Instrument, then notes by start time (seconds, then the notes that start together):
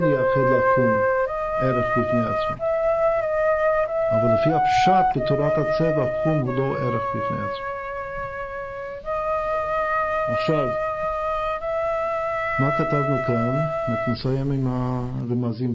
flute
0.00 C5
1.26 D#5
2.59 E5
3.21 D#5
3.87 E5
4.48 F#5
5.16 D#5
6.45 C#5
9.02 D#5
11.60 E5